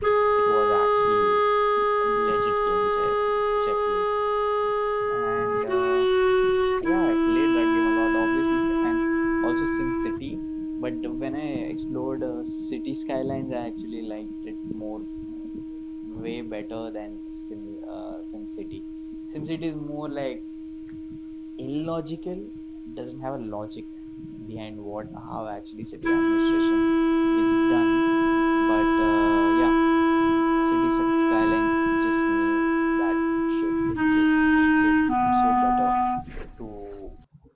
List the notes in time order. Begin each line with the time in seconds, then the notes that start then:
0.02 G#4
5.67 F#4
6.82 E4
10.18 D#4
26.03 E4
33.95 D#4
35.08 B3